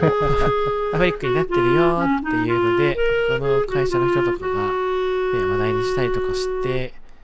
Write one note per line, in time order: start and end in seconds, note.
0.00 1.19 G#4
1.21 1.45 F#4
1.48 1.95 F4
1.95 2.20 C#4
2.22 2.46 D#4
2.46 2.94 F4
2.94 3.41 A#4
3.41 3.65 G#4
3.67 3.88 F#4
3.88 4.37 F4
4.39 6.80 F#4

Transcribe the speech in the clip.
パブリックになってるよーっていうので、他の会社の人とかが、ね、話題にしたりとかして、